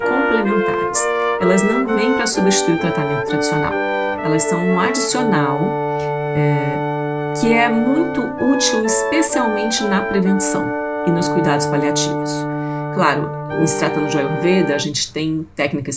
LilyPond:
<<
  \new Staff \with { instrumentName = "trumpet" } { \time 4/4 \tempo 4 = 129 ais'4 c''4 d''4 e''4 | fis''4 g''2 fis''4 | g''4 e''2 fis''4~ | fis''1~ |
fis''2 gis''4 a''4 | g''2 fis''2~ | fis''1~ | fis''4 g''2. | }
  \new Staff \with { instrumentName = "horn" } { \time 4/4 f'2 ais'2 | a'4 g'4 a'2 | b'4 a'2.~ | a'1~ |
a'2 b'4 cis''4 | d''4 a'2.~ | a'1~ | a'4 ais'2. | }
  \new Staff \with { instrumentName = "trombone" } { \time 4/4 d'4 f'2 g'4 | c'4 d'4 e'4 d'4~ | d'2 cis'4 d'4~ | d'1~ |
d'2. e'4 | d'4 e'4 d'2~ | d'1~ | d'1 | }
  \new Staff \with { instrumentName = "tuba" } { \time 4/4 ais4 a4 ais4 a8 g8 | a4 b4 cis'4 d'4 | g4 a2 d4~ | d1 |
d'4 c'4 b4 a4 | b4 cis'4 d'2 | d1~ | d4 g2. | }
>>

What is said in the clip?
complementares. Elas não vêm para substituir o tratamento tradicional. Elas são um adicional é, que é muito útil, especialmente na prevenção e nos cuidados paliativos. Claro, em se tratando de Ayurveda, a gente tem técnicas